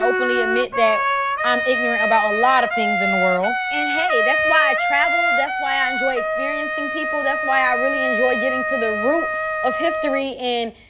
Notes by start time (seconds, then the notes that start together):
0.00 F#4
0.72 C#5
1.36 D#5
2.70 F5
3.42 F#5
4.09 D#5
4.77 F5
5.46 F#5
6.15 D#5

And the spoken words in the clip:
openly admit that I'm ignorant about a lot of things in the world. And hey, that's why I travel. That's why I enjoy experiencing people. That's why I really enjoy getting to the root of history and